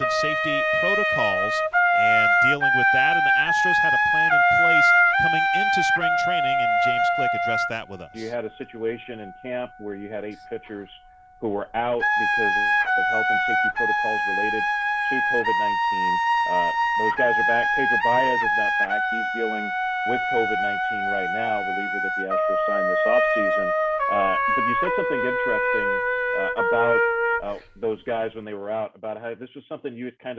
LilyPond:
\new Staff \with { instrumentName = "trumpet" } { \time 4/4 \tempo 4 = 70 dis''2 f''4 g''4 | gis''4 f''4 g''4 f''4~ | f''4 fis''2.~ | fis''2 gis''4 fis''4 |
gis''2 ais''2 | gis''4 ais''8 gis''8 fis''2~ | fis''2 dis''2 | cis''4 b'2 ais'4 | }